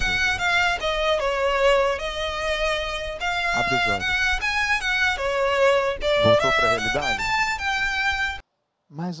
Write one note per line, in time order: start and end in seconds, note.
0.00 0.38 F#5
0.38 0.78 F5
0.80 1.19 D#5
1.19 1.98 C#5
1.98 3.18 D#5
3.20 3.99 F5
3.99 4.39 F#5
4.41 4.80 G#5
4.80 5.17 F#5
5.17 5.97 C#5
6.01 6.40 D5
6.40 6.78 E5
6.78 6.98 F#5
7.01 7.18 G5
7.18 7.58 A5
7.58 8.38 G5